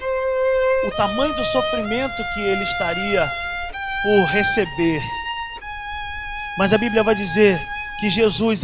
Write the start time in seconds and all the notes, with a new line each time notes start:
0.00 C5
0.91 D#5
1.84 F5
3.73 G5
4.64 A#5
5.60 G#5